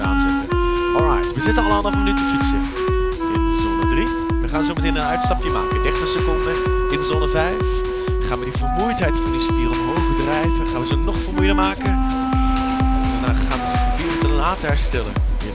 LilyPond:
\new Staff \with { instrumentName = "clarinet" } { \time 4/4 \tempo 4 = 133 cis'4 f'2 dis'4 | cis'2 fis'4 e'4~ | e'2 d'8 cis'8 b4 | fis'1~ |
fis'2. b4 | e'1~ | e'4 d'4 c'2~ | c'2 b4 e'4 | }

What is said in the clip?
aanzetten. Alright, we zitten al anderhalf minuut te fietsen in zone 3. We gaan zo meteen een uitstapje maken. 30 seconden in zone 5. Gaan we die vermoeidheid van die spier omhoog drijven. Gaan we ze nog vermoeider maken. Daarna gaan we ze proberen te laten herstellen. Weer